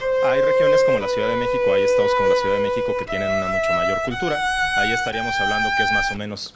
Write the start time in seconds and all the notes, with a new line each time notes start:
0.00 C5
1.00 B4
3.07 E5
4.10 F#5
5.12 G5